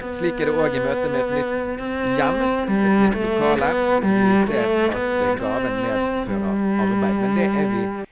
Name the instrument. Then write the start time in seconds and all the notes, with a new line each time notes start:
cello
0.00 B3
1.79 C4
2.67 G3
3.13 A3
3.59 B3
4.02 G3
4.47 A3
4.93 B3
5.37 C4
6.26 G3